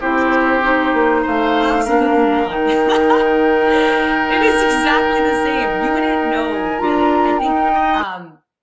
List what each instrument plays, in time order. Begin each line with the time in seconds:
0.00 bassoon C4, clarinet E4, oboe G4, flute C5
0.61 clarinet D#4
0.93 bassoon A#3
1.22 bassoon A3, oboe C5, flute F5
1.85 bassoon A#3, clarinet D4, oboe A#4
2.46 bassoon D#3, clarinet D#4, flute G5
5.58 bassoon D#4
6.50 flute G#5
6.78 bassoon D4, clarinet F4, flute A#5
7.38 bassoon D#4, clarinet D#4, flute G5
7.74 oboe D#5